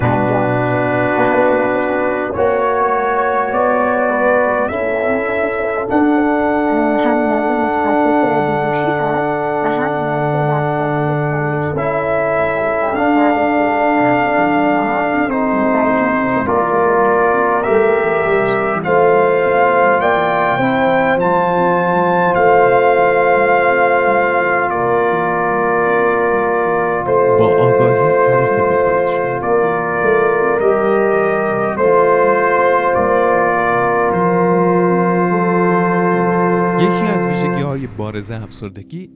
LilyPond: <<
  \new Staff \with { instrumentName = "trumpet" } { \time 4/4 \tempo 4 = 51 b'2 cis''4 d''4 | e''4 fis''2.~ | fis''2 e''4 f''4~ | f''4 c''4 d''4 e''4 |
f''4 g''4 a''4 f''4~ | f''4 d''2 c''4~ | c''4 d''4 dis''4 c''4 | d''4 c''2. | }
  \new Staff \with { instrumentName = "horn" } { \time 4/4 fis'2 cis''4. b'8 | a'1~ | a'1~ | a'2 ais'2 |
c''4 d''8 c''2~ c''8~ | c''4 ais'2 c''4~ | c''4 ais'2 c''4~ | c''8 ais'4. a'2 | }
  \new Staff \with { instrumentName = "trombone" } { \time 4/4 d'2 fis'2 | e'4 d'2.~ | d'2 e'4 d'4~ | d'4 dis'4 f'4 g'4 |
f'4. e'8 f'2~ | f'1~ | f'2 g'4 f'4~ | f'1 | }
  \new Staff \with { instrumentName = "tuba" } { \time 4/4 b,4 b4 ais4 b4 | cis'4 d'2 d4~ | d2 cis'4 d'4~ | d'4 c'4 ais4 a8 g8 |
a4 ais8 c'8 f4 a4~ | a4 ais2 a4~ | a4 ais8 a8 g4 a4 | ais4 f2. | }
>>